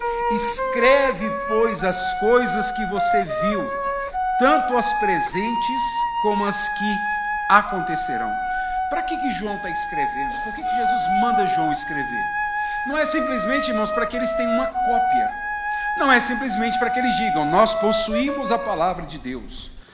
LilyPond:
\new Staff \with { instrumentName = "flute" } { \time 4/4 \tempo 4 = 102 ais'4 c''4 cis''4 fis''4~ | fis''4 f''8 dis''8 cis''4 fis''4 | gis''4 ais''2 gis''4~ | gis''4 fis''2. |
gis''2 fis''2 | gis''2 dis''2 | e''4 fis''4 gis''2 | fis''2 e''8. d''16 cis''4 | }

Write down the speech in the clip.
Escreve, pois, as coisas que você viu, tanto as presentes como as que acontecerão. Para que, que João está escrevendo? Por que, que Jesus manda João escrever? Não é simplesmente, irmãos, para que eles tenham uma cópia não é simplesmente para que eles digam, nós possuímos a palavra de Deus.